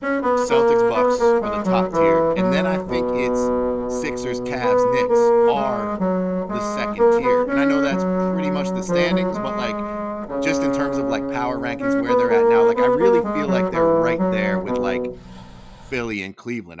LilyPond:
\new Staff \with { instrumentName = "bassoon" } { \time 4/4 \tempo 4 = 127 cis'8 b8 ais4 b8 ais8 gis8 fis8 | e4 fis4 b,2~ | b,4.~ b,16 b4 ais4 gis16~ | gis8. fis4 gis4 ais8 b8 cis'16~ |
cis'8. fis2 f8 fis8 gis16~ | gis4.~ gis16 cis2~ cis16~ | cis4 cis'8 b8 ais4 b8 ais8 | gis8 fis8 e4 fis4 b,4 | }